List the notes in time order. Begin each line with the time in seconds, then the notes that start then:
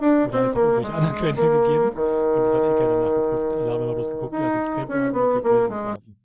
0.00 D4
0.32 C4
0.54 A#3
0.82 G#3
1.35 A#3
1.94 D#3
4.30 D#4
4.88 C#4
5.12 B3
5.43 A#3
5.68 G#3